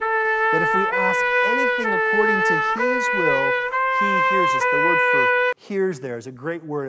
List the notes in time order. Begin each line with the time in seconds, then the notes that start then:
0.00 A4
0.91 B4
1.84 A4
2.78 B4
3.71 C5
4.60 B4